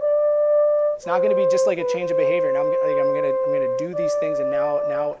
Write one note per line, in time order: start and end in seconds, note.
0.00 0.98 D5
1.03 1.76 C5
1.76 2.00 B4
2.00 3.92 C5
3.92 5.14 D5